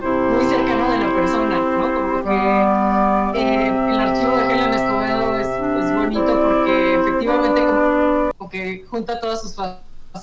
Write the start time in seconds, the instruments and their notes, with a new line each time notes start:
0.00 bassoon C3, clarinet E4, oboe G4, flute C5
1.12 bassoon C4
2.24 bassoon G3, clarinet B3, flute D5
3.32 bassoon C3, clarinet C4, flute E5
5.57 clarinet D4
6.11 bassoon C4, clarinet E4, flute D5
6.66 flute C5
7.23 bassoon B3, clarinet D4, flute D5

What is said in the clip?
muy cercano de la persona, ¿no? Como que eh, el archivo de Helen Escobedo es, es bonito porque efectivamente como, que junta todas sus facetas,